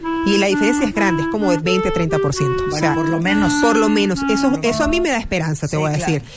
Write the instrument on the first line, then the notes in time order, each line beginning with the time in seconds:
clarinet
0.00 E4
0.47 D4
0.92 E4
1.37 D4
1.63 A4
2.07 G4
2.32 F#4
2.76 E4
3.23 D4
4.12 C#4
4.61 A3